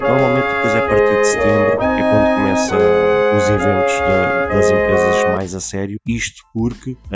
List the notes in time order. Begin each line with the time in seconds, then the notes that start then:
0.00 C#4 G#4 C#5 F5
0.87 G#3 C5 D#5
1.35 A#3 C#5
1.77 C4 D#4 D#5 G#5
2.68 G#3 G#4 C5 F#5
3.58 C#4 C#5 F5
4.48 G#3 C5 D#5
4.90 F#4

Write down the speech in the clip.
Normalmente depois é a partir de setembro, é quando começa os eventos de, das empresas mais a sério, isto porque,